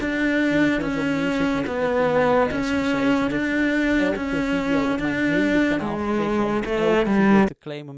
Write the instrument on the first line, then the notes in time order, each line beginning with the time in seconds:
cello
0.00 D4
0.81 C#4
1.66 B3
2.50 C#4
3.30 D4
4.16 C#4
4.98 D4
5.80 G#3
6.65 A3
7.06 G3